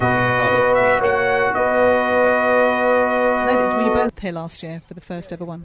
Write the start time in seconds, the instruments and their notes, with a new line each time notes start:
0.00 tuba B2, trombone F#4, horn B4, trumpet D#5
0.50 tuba B3
0.74 trumpet E5
0.99 tuba A#3, horn C#5, trumpet F#5
1.54 tuba B3, horn B4, trumpet D#5
3.82 horn A4